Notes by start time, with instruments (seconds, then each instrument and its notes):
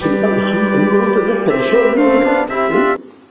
0.00 cello G3, trombone G4, horn B4, trumpet D5
1.48 cello C4, horn C5, trumpet E5
1.72 horn B4
1.97 cello A3, trombone C4, horn C5, trumpet F5
2.23 cello B3, trombone D4
2.48 cello C4, trombone E4, horn G4, trumpet E5
2.71 cello D4, trombone F4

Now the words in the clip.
Sin, en un momento Dios pensó el mundo ¿eh?